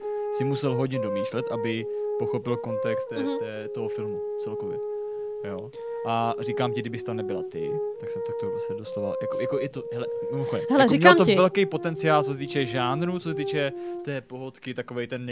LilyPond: \new Staff \with { instrumentName = "horn" } { \time 4/4 \tempo 4 = 136 gis'4. ais'8 c''4 ais'4 | gis'4. ais'8 c''4 ais'4 | gis'1~ | gis'4 ais'4 gis'4. fis'8~ |
fis'4 gis'4 ais'2 | c''2 ais'2~ | ais'4 gis'4 g'8 f'8 g'4 | f'2 g'4 f'4 | }